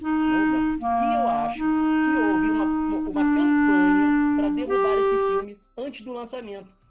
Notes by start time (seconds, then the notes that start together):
0.00 D#4
0.78 A#3
1.55 D#4
3.11 D4
4.66 G4